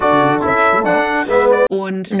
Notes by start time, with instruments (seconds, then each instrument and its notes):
0.00 tuba D4, trombone F#4, horn A4, trumpet D5
0.41 tuba C#4, trombone E4, trumpet E5
0.83 tuba D4, trombone D4, trumpet F#5
1.26 tuba G#3, trombone B3, horn B4, trumpet E5
1.51 trumpet D5